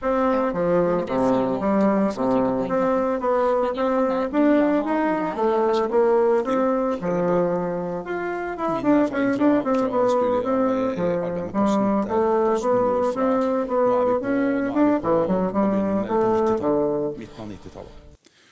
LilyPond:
\new Staff \with { instrumentName = "bassoon" } { \time 4/4 \tempo 4 = 112 c'4 f4 c4 g4 | c4 c'4 b4 c'4 | d'4 dis'4 a4 ais4 | c'4 f2 f'4 |
e'8 d'8 cis'8 d'8 c'8 b4 c'8~ | c'8 f4 g4 a4 b8~ | b8 c'4 b4 cis'4 d'8 | e8 fis8 g4 a4 d4 | }